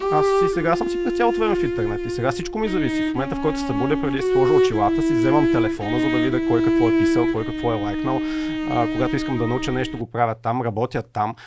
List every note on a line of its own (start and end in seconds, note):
0.00 0.52 G4
0.52 2.62 F4
2.63 3.15 D#4
3.15 4.18 C#4
4.18 4.71 F#4
4.71 5.77 E4
5.82 6.30 D#4
6.30 7.35 E4
7.37 10.00 D#4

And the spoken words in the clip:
Аз и сега съм си през цялото време в интернет. И сега всичко ми зависи. В момента, в който се събудя, преди си сложа очилата, си вземам телефона, за да видя кой какво е писал, кой какво е лайкнал. А, когато искам да науча нещо, го правя там, работя там.